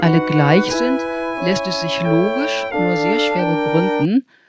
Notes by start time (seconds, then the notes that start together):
0.00 D#4 F#4 B4 F#5
0.69 E4 G#5
1.36 C#4 C#5
2.03 A3 G5
2.71 D4 A4 F5
3.38 A#4 G5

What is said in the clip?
alle gleich sind, lässt es sich logisch nur sehr schwer begründen,